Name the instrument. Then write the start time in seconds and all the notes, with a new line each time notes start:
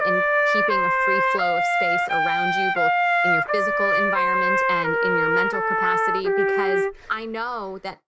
trumpet
0.00 D5
0.69 C5
1.38 F5
2.09 G5
2.76 F5
3.47 D5
4.14 C5
4.84 A#4
5.52 A4
6.24 G4